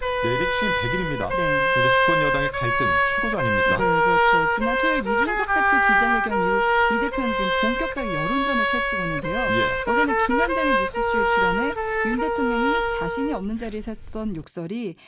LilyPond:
\new Staff \with { instrumentName = "oboe" } { \time 4/4 \tempo 4 = 143 b'2. c''4~ | c''2 cis''2 | c''4 ais'2 c''4 | ais'8 gis'8 g'2 ais'4~ |
ais'4 c''2 cis''4~ | cis''2 c''4. ais'8 | a'8 ais'8 c''4 ais'2 | a'4 ais'2. | }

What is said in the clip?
내일이 취임 100일입니다. 네. 그런데 집권 여당의 갈등 최고조 아닙니까? 네, 그렇죠. 지난 토요일 이준석 대표 기자회견 이후 이 대표는 지금 본격적인 여론전을 펼치고 있는데요. 예. 어제는 김현정의 뉴스쇼에 출연해 윤 대통령이 자신이 없는 자리에서 했던 욕설이